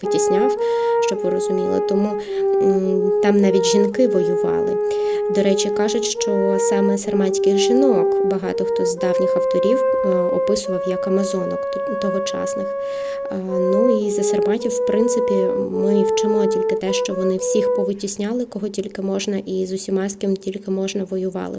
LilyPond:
\new Staff \with { instrumentName = "horn" } { \time 4/4 \tempo 4 = 107 gis'4 ais'4 gis'2 | g'4 gis'4 ais'4 gis'4~ | gis'2. ais'4~ | ais'8 gis'8 g'2 ais'4 |
c''2. cis''4~ | cis''1 | c''4 gis'4 b'2 | a'2 b'8 cis''8 b'4 | }